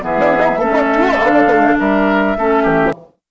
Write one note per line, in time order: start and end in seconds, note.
0.00 0.61 E3
0.00 0.58 B3
0.00 0.59 G#4
0.00 1.18 E5
0.59 1.19 A3
0.59 1.20 C#4
0.59 1.76 A4
1.18 1.78 D3
1.18 2.37 D4
1.18 1.77 F5
1.79 2.36 G3
1.79 2.37 A#4
1.79 2.92 E5
2.36 2.92 A3
2.36 2.92 C#4
2.36 2.63 A4
2.63 2.92 G4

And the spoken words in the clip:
nơi đó cũng có Chúa ở với tôi hết. Thống đốc